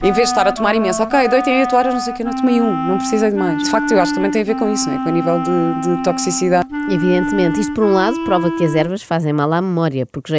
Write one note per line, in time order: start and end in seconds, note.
0.01 0.55 B3
0.55 1.09 A3
1.09 2.20 B3
2.22 3.33 C4
3.33 4.44 D4
4.44 6.67 C4
6.70 7.78 D4
7.78 8.89 E4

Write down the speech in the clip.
Em vez de estar a tomar imenso, ok, doito em 8 horas, não sei o que, eu não tomei um, não precisei de mais. De facto, eu acho que também tem a ver com isso, não é? Com a nível de, de toxicidade. Evidentemente, isto por um lado prova que as ervas fazem mal à memória, porque já